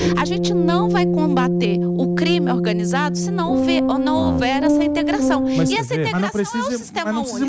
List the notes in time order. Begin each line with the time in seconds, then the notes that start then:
0.00 F3
3.47 C4
4.60 D4
5.17 C4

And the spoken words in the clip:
A gente não vai combater o crime organizado se não houver, ou não ah. houver essa integração. Mas e essa vê, integração mas não precisa, é um sistema mas não precisa ir